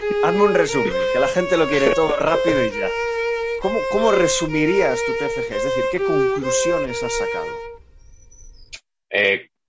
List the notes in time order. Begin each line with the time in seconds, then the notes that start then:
0.00 G#4
0.68 A#4
0.89 C5
1.34 C#5
2.27 C5
2.70 A#4
3.61 C5
4.48 A#4
5.50 C5
5.97 G4
6.42 C5
6.87 A#4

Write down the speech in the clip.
hazme un resumen, que la gente lo quiere todo rápido y ya. ¿Cómo, ¿Cómo, resumirías tu TFG? Es decir, ¿qué conclusiones has sacado? Eh,